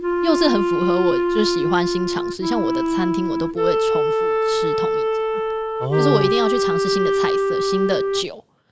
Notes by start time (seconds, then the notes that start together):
0.00 F4
2.38 E4
3.54 A4
5.89 G4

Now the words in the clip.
又是很符合我就喜欢新尝试。像我的餐厅，我都不会重复吃同一家，哦就是我一定要去尝试新的菜色、新的酒，